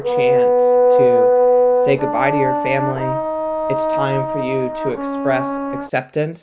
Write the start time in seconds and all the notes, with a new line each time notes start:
0.00 B3
1.96 D4
2.97 D#4
4.93 C#4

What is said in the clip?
chance to say goodbye to your family. It's time for you to express acceptance